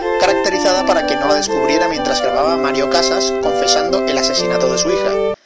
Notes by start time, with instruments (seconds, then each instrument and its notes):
0.00 tuba F4, horn A4, violin C5, flute A5
0.23 tuba E4, horn G4
0.50 tuba D4, horn F4, violin D5
0.74 tuba C4, horn E4
0.97 tuba B3, horn D4, flute G5
1.23 tuba G3
1.44 tuba A3, horn E4, violin C5, flute A5
1.92 tuba B3, horn D4, violin D5, flute G5
2.19 horn G4, flute F5
2.44 tuba C4, violin C5, flute E5
3.42 tuba B3, violin D5, flute F5
3.88 tuba C4, violin C5, flute E5
4.36 tuba F3, horn A4, flute D5
4.84 tuba G3, horn G4, violin B4
5.11 violin A4